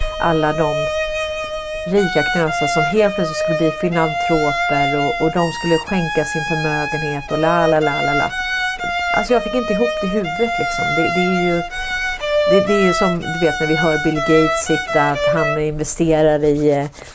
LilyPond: \new Staff \with { instrumentName = "violin" } { \time 4/4 \tempo 4 = 123 dis''1 | fis''4 f''4 dis''2 | f''2. ais''4 | gis''2. dis''4 |
f''4 fis''4 f''4 dis''4~ | dis''4 f''2. | fis''4 d''4 e''4 fis''4~ | fis''4 e''4 fis''8 e''8 d''8 e''8 | }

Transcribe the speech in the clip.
alla de rika knösar som helt plötsligt skulle bli filantroper och, och de skulle skänka sin förmögenhet och la la la la la. Alltså jag fick inte ihop det i huvudet liksom. Det, det är ju det, det, är ju som du vet när vi hör Bill Gates sitta att han investerar i eh,